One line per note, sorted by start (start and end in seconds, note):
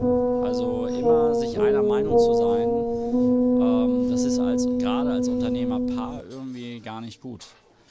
0.00 1.03 B3
1.03 1.54 A#3
1.55 2.07 G#3
2.09 3.10 A#3
3.10 6.20 B3